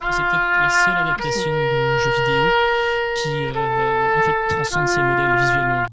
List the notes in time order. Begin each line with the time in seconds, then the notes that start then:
0.00 F4
1.18 A#4
3.54 A4
4.71 F4